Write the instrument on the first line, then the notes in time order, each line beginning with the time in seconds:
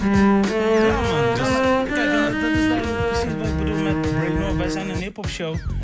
cello
0.00 G3
0.48 A3
0.94 A#3
1.38 C4
1.89 D4
2.31 D#4
2.79 A#3
3.26 D#3